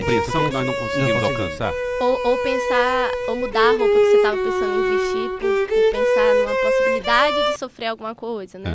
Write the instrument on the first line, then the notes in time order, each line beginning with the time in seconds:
violin
0.00 A#4
0.28 B4
0.50 C#5
1.62 B4
3.52 A4
3.79 G#4
4.32 F#4
5.41 G4
5.69 A4
5.93 B4
6.46 C5
7.04 D5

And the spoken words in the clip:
compreensão que nós não conseguimos, não conseguimos. alcançar. Ou, ou, pensar, ou mudar a roupa que você estava pensando em vestir por, por pensar numa possibilidade de sofrer alguma coisa, né?